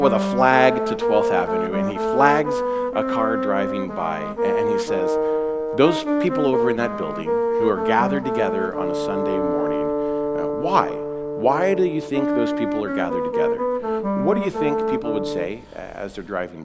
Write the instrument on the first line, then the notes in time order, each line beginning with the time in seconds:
bassoon
0.00 G3
0.48 A3
0.99 A#3
1.45 A3
1.71 G3
1.93 A3
2.43 B3
2.91 C4
3.87 G#3
4.35 A#3
4.86 D#3
5.81 D#4
6.04 D4
6.28 C4
6.50 A#3
6.77 G#3
7.24 A#3
7.74 A3
7.98 G3
8.22 A3
8.71 D3
12.11 D4
12.84 C#4
13.07 B3
13.31 A#3
13.55 B3
13.81 A3
14.02 G3
14.52 A3
15.00 D3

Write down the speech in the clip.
with a flag to 12th Avenue, and he flags a car driving by, and he says, those people over in that building who are gathered together on a Sunday morning, uh, why? Why do you think those people are gathered together? What do you think people would say as they're driving